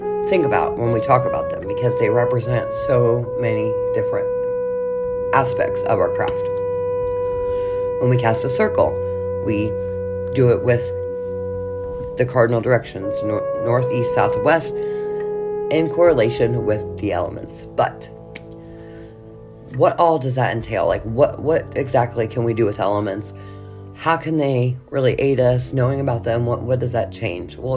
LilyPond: \new Staff \with { instrumentName = "horn" } { \time 4/4 \tempo 4 = 74 gis'4 cis''4 b'4 cis''4 | b'1~ | b'1~ | b'1 |
cis''4 b'4 gis'2~ | gis'4 a'2.~ | a'1~ | a'1 | }